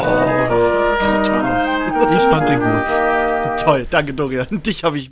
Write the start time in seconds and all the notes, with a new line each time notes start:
0.00 B3 D#4 F#4 D#5
0.27 G#4
0.47 A#3 F4 A#4 D5
0.73 G#3
0.97 G3 D#4 D#5
1.41 G#3 C5 F5
1.65 G5
1.79 G#5
1.90 A#3 A#4 G5
2.16 C4
2.35 A#2 D4 G#4 F5
2.60 G4 D#5
2.84 D#3 A#3